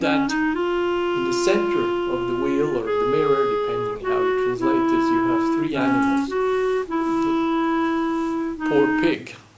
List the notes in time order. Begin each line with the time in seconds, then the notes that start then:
0.00 C#4
0.28 D#4
0.54 F4
2.83 G#4
4.01 F#4
4.57 E4
5.70 C#4
6.27 F#4
6.88 E4
8.56 D#4